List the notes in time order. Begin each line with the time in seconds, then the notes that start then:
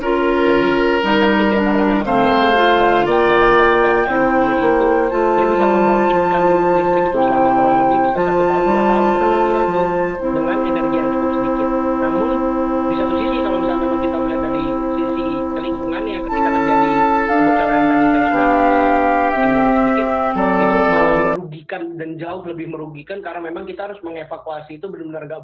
0.00 C#4 F4 A#4
1.01 G3 D#4
1.54 D4
2.03 A3 C4 C5 F5
2.55 F4
3.05 A#3 D5 G5
4.07 C4 E4 C5
4.60 A#3
5.10 A3 F4 A5
5.57 G3
6.12 F3
7.11 C3 E4 G5
8.13 F3 F4 A5
8.64 G3
9.18 A3
9.66 F3
10.19 C4 E4 G5
16.28 C#4 A4 A5
17.28 D4 F5
18.30 B3 G4
19.30 C4 E5
20.34 F#3 A4 D5
20.87 E3